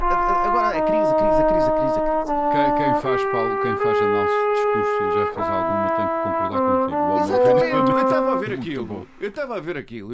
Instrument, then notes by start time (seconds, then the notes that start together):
trombone
0.00 F4
0.73 D#4
2.26 D4
3.03 G4
3.79 G#4
5.38 E4
6.51 C4
6.90 D4
7.30 B3
7.68 C4